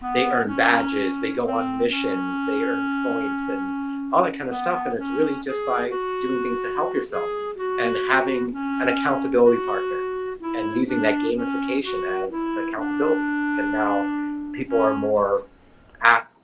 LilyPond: \new Staff \with { instrumentName = "clarinet" } { \time 4/4 \tempo 4 = 127 b4 cis'2 c'4 | cis'1~ | cis'4. b4 cis'4 gis'8~ | gis'8 fis'2~ fis'8 gis'4 |
fis'2 cis'2 | fis'2 e'4 d'4 | cis'4 fis'4 e'4 d'4~ | d'2. cis'4 | }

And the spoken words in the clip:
they earn badges, they go on missions, they earn points, and all that kind of stuff. And it's really just by doing things to help yourself and having an accountability partner and using that gamification as accountability. And now people are more apt